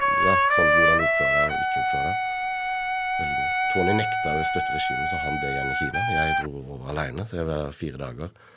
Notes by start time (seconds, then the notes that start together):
0.00 C#5
0.49 D5
0.98 E5
1.49 F#5
5.93 G5